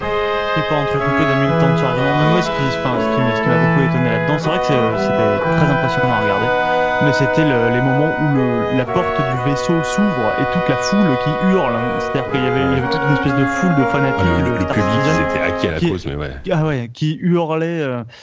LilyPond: <<
  \new Staff \with { instrumentName = "clarinet" } { \time 4/4 \tempo 4 = 122 dis''2 e''2 | dis''4 e''4 cis''4 b'4~ | b'4 dis''4 e''4 g''4 | fis''1~ |
fis''4 dis''4 e''4 dis''4~ | dis''1~ | dis''4 f''4 fis''4 f''4~ | f''4 dis''2. | }
  \new Staff \with { instrumentName = "oboe" } { \time 4/4 c''2 cis''4 b'4~ | b'2~ b'8 a'4. | gis'4 b'2.~ | b'1~ |
b'2 cis''4 b'4~ | b'1~ | b'2 ais'4 gis'4 | ais'2 gis'2 | }
  \new Staff \with { instrumentName = "trombone" } { \time 4/4 gis'1 | fis'4 e'2.~ | e'4 fis'4 b4 e'4~ | e'4 dis'2.~ |
dis'4 gis'4 fis'2~ | fis'1~ | fis'4 gis'4 cis'2~ | cis'2 c'2 | }
  \new Staff \with { instrumentName = "double bass" } { \time 4/4 gis2 cis'4 e4 | b8 a8 gis4 a4 e4~ | e4 b8 a8 g8 fis8 e4 | b1~ |
b2 ais4 b4~ | b1 | ais4 gis4 ais8 c'8 cis'8 c'8 | ais8 gis8 fis4 gis2 | }
>>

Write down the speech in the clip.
Et pas entrecoupé de mille temps de chargement. Mais moi, ce qui, enfin, ce qui, ce qui m'a beaucoup étonné là-dedans, c'est vrai que c'était très impressionnant à regarder. Mais c'était le, les moments où le, la porte du vaisseau s'ouvre et toute la foule qui hurle. C'est-à-dire qu'il y avait, il y avait toute une espèce de foule de fanatiques. Ah, le, le public, ils étaient acquis à la cause, mais ouais. Ah ouais, qui hurlait, euh,